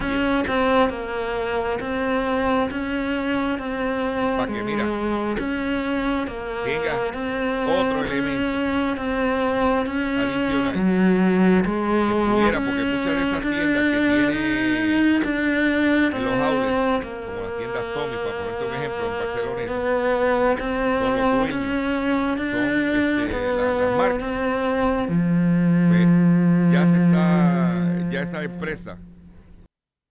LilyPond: \new Staff \with { instrumentName = "cello" } { \time 4/4 \tempo 4 = 67 cis'8 c'8 ais4 c'4 cis'4 | c'4 gis4 cis'4 ais4 | c'4 cis'4 c'4 cis'4 | fis4 gis4 cis'4 d'4 |
dis'4 d'4 c'4 ais4~ | ais2 b4 c'4 | cis'4 d'4 b4 c'4 | f1 | }